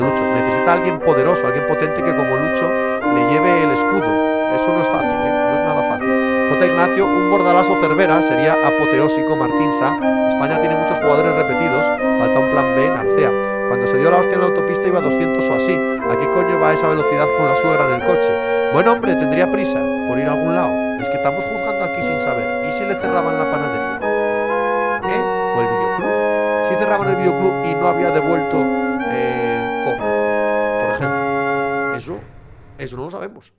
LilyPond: <<
  \new Staff \with { instrumentName = "trumpet" } { \time 4/4 \tempo 4 = 60 c''4 d''4 dis''4 f''4 | g''2 dis''4 f''4 | g''8 dis''8 ais''4 g''4 f''4 | dis''4 d''2 e''4 |
c''4 f''4 g''4 gis''4~ | gis''4 f''2 fis''4 | gis''4 ais''4 gis''4 f''4~ | f''4 g''4 gis''4 f''4 | }
  \new Staff \with { instrumentName = "horn" } { \time 4/4 g'4 d''4. c''8 ais'4~ | ais'8 c''8 d''4 c''4 ais'4~ | ais'2 dis''4. d''8 | c''4 b'2 c''4 |
g'4 c''4 cis''4 dis''8 cis''8 | dis''4 cis''2. | b'4 ais'4 c''4 gis'4~ | gis'4 ais'4 c''4 gis'4 | }
  \new Staff \with { instrumentName = "trombone" } { \time 4/4 dis'4 g'2 f'4 | dis'4 d'4 g'4 f'4 | dis'4. f'8 dis'8 d'8 c'8 d'8 | dis'8 f'8 g'2. |
e'4 f'4 ais'4 gis'4~ | gis'2. cis'4 | dis'8 f'8 fis'4 dis'4 cis'4~ | cis'2 dis'4 cis'4 | }
  \new Staff \with { instrumentName = "tuba" } { \time 4/4 c'4 b4 c'4 d'4 | dis'4 b4 c'4 d'4 | dis'4. d'8 c'8 ais8 a8 b8 | c'4 g2 c'4 |
ais4 a4 ais4 c'4~ | c'4 cis'4 b4 ais4 | gis4 fis4 gis4 cis4 | cis'8 c'8 ais4 gis4 cis4 | }
>>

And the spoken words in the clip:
Lucho. Necesita alguien poderoso, alguien potente que como Lucho le lleve el escudo. Eso no es fácil, ¿eh? No es nada fácil. J. Ignacio, un bordalazo Cervera sería apoteósico. Martín Sa. España tiene muchos jugadores repetidos. Falta un plan B, Narcea. Cuando se dio la hostia en la autopista iba a 200 o así. ¿A qué coño va esa velocidad con la suegra en el coche? Bueno, hombre, tendría prisa por ir a algún lado. Es que estamos juzgando aquí sin saber. ¿Y si le cerraban la panadería? ¿Eh? ¿O el videoclub? Si cerraban el videoclub y no había devuelto eh, Cobra, por ejemplo. Eso eso no lo sabemos.